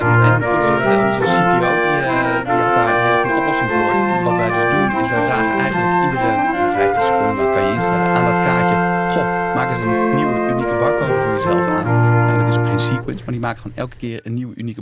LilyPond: <<
  \new Staff \with { instrumentName = "flute" } { \time 4/4 \tempo 4 = 147 ais'8 c''8 d''4 e''4 f''4 | g''2 f''4 g''4~ | g''4 a''2 g''4~ | g''2 a''4 g''4 |
f''2 e''4 f''4~ | f''1 | c''4 dis''4 d''4 c''4~ | c''4 ais'2. | }
  \new Staff \with { instrumentName = "trumpet" } { \time 4/4 f'4 ais'2 a'4 | d''4 c''8 ais'8 a'4 d''4 | c''2~ c''8 d''16 e''16 d''4 | c''1~ |
c''8 b'8 c''2.~ | c''1~ | c''2 ais'2 | a'4 f'2. | }
  \new Staff \with { instrumentName = "saxophone" } { \time 4/4 d'8 dis'8 f'4 g'4 c'8 f'8~ | f'4 e'4 f'2 | e'4 f'2. | e'8 d'8 e'4 f'4 e'8 d'16 e'16 |
f'8 g'8 a'4 g'4 a'4~ | a'1 | f'2. g'4 | f'8 dis'8 d'2. | }
  \new Staff \with { instrumentName = "double bass" } { \time 4/4 ais,4 ais8 a8 g4 f4 | ais4 c'4 d'8 c'8 ais4~ | ais4 a8 g8 f4 ais8 g8 | c'8 ais8 a8 g8 f4 c'4 |
d'4 c'2 f4~ | f1 | a2 ais4 dis4 | f4 ais,2. | }
>>